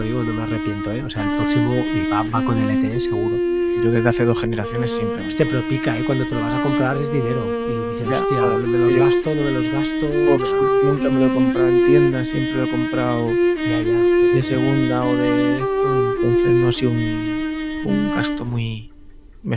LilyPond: \new Staff \with { instrumentName = "viola" } { \time 4/4 \tempo 4 = 104 dis'2 d'4 dis'4 | c'4 f'2. | ais4 dis'2 d'4 | ais2 g'4 f'4 |
dis'4. f'8 g'4 c'4 | f'4 dis'2 f'8 dis'8 | f'4 dis'4 d'4 g'4 | f'4 dis'2 d'4 | }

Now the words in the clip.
digo, no me arrepiento, ¿eh? O sea, el próximo y va, va con el LTE seguro. Yo desde hace dos generaciones siempre Hostia, pero pica, ¿eh? Cuando te lo vas a comprar es dinero. Y dices, Ya, hostia, bueno, ¿me los yo- gasto, no me los gasto? Por suerte nunca me lo he comprado en tienda, siempre lo he comprado Ya, ya, pero... de segunda o de esto, entonces no ha sido un, un gasto muy... Me